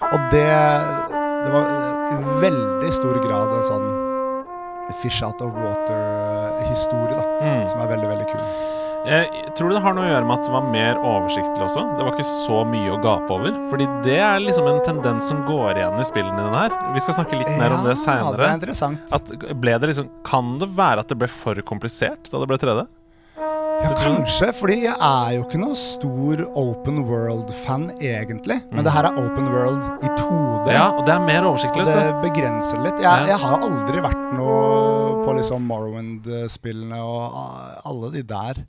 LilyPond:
\new Staff \with { instrumentName = "trombone" } { \time 4/4 \tempo 4 = 54 e'4 d'4 c'2 | f'4 dis'2.~ | dis'4 d'2. | cis'4 b8 cis'8 dis'8 e'8 fis'8 dis'8 |
e'1~ | e'4 dis'4 b2~ | b2 cis'4 d'4~ | d'2 cis'4 a4 | }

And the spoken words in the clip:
Og det, det var uh, i veldig stor grad en sånn fish out of water-historie, da. Mm. Som er veldig, veldig kul. Jeg tror det har noe å gjøre med at det var mer oversiktlig også. Det var ikke så mye å gape over. Fordi det er liksom en tendens som går igjen i spillene dine her. Vi skal snakke litt mer om det det seinere. er. At ble det liksom Kan det være at det ble for komplisert da det ble 3D? Ja, kanskje, fordi jeg er jo ikke noe stor open world-fan, egentlig. Men det her er open world i 2D. Mm. Ja, og det er mer oversiktlig. Og det begrenser litt. Jeg, Ja. jeg har aldri vært noe på liksom Morrowind-spillene og alle de der.